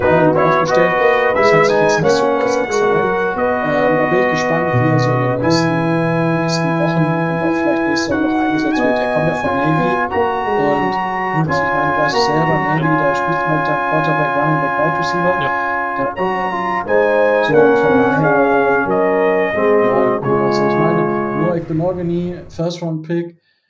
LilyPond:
<<
  \new Staff \with { instrumentName = "trumpet" } { \time 4/4 \tempo 4 = 89 b'8 cis''8 dis''4 e''8 gis''8 fis''4~ | fis''4 dis''2. | gis''1 | fis''4 gis''2 ais''4~ |
ais''4 gis''4 ais''4 gis''4~ | gis''1 | ais''4 gis''4 fis''4 f''4 | dis''2 cis''2 | }
  \new Staff \with { instrumentName = "horn" } { \time 4/4 fis'4 b'2 cis''8 b'8 | ais'4 b'2.~ | b'1~ | b'4 dis''4 cis''2~ |
cis''1~ | cis''1~ | cis''4 c''4 ais'4 gis'4 | ais'4 gis'8 fis'8 f'2 | }
  \new Staff \with { instrumentName = "trombone" } { \time 4/4 dis'8 e'8 fis'4 e'8 dis'8 cis'4 | fis'1 | e'1 | fis'2 f'4 fis'4~ |
fis'4 f'4 fis'4 f'4~ | f'1 | fis'8 f'8 dis'4 cis'2~ | cis'4 c'4 gis2 | }
  \new Staff \with { instrumentName = "tuba" } { \time 4/4 b4. ais8 gis4 ais4 | gis8 fis8 b2 b,4 | e2. e'4 | dis'4 b4 cis'8 b8 ais8 gis8 |
fis4 cis'4 ais8 fis8 cis'4~ | cis'1 | fis4 gis4 ais8 c'8 cis'4 | fis4 gis4 cis2 | }
>>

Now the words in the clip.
in einer Liga aufgestellt. Das hat sich jetzt nicht so ausgezahlt. Ähm, da bin ich gespannt, wie er so in den nächsten nächsten Wochen und auch vielleicht nächste Saison noch eingesetzt wird. Er kommt ja von Navy und gut, ich meine, du weißt es selber, Navy, ja. da spielst du halt dann Quarterback, Running Back, Wide Receiver. Ja. Da, ähm, so und von daher, ähm, ja, nö, also ich meine, Noek Benogany, First Round Pick,